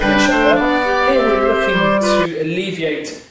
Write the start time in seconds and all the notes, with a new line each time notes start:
0.00 G3 D4 B4 G5
0.30 A3 C5
0.55 B3 D5 F#5
0.83 G4
1.13 C4 E5
1.43 C5
1.72 G3 D5
1.99 F4 B4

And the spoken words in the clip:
million shekel. Here we're looking to alleviate